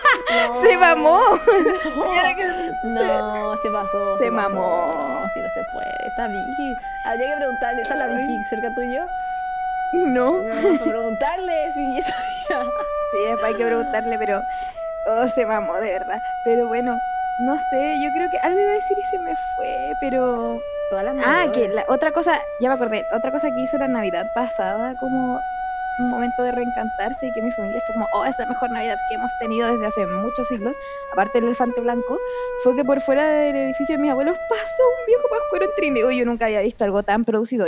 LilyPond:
\new Staff \with { instrumentName = "flute" } { \time 4/4 \tempo 4 = 53 b'4 dis''4 fis''4 d''4 | e''4 fis''4 g''2 | fis''4 e''4 fis''4 d''4 | fis''4 e''4 fis''2~ |
fis''2 d''2 | e''2 fis''2 | e''4 fis''4 d''4 cis''4 | b'4 e''2 d''4 | }